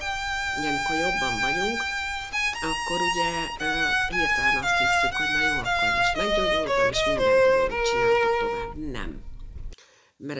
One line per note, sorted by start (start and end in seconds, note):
0.00 2.31 G5
2.32 2.54 G#5
2.54 3.56 A#5
3.59 4.10 F#5
4.12 4.62 G#5
4.62 5.11 F5
5.11 5.62 F#5
5.65 6.14 F5
6.14 6.66 D#5
6.66 6.92 C#5
6.92 7.17 D#5
7.17 7.69 C5
7.70 8.72 A#4